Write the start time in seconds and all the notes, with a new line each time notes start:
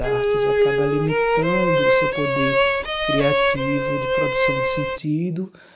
0.03 G#4
1.08 A#4
1.42 C5
2.12 C#5
2.84 D#5
3.19 C#5
3.55 C5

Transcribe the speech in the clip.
artes, acaba limitando o seu poder criativo de produção de sentido,